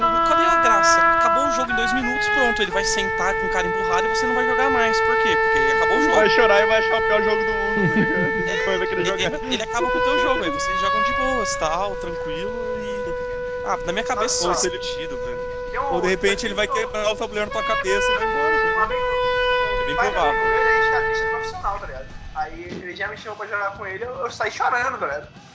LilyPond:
\new Staff \with { instrumentName = "oboe" } { \time 4/4 \tempo 4 = 89 e'2~ e'8 fis'8 gis'4 | a'1~ | a'1~ | a'2~ a'8 b'4 cis''8~ |
cis''4. b'2~ b'8~ | b'1~ | b'2 cis''8 b'8 a'4 | b'2 a'2 | }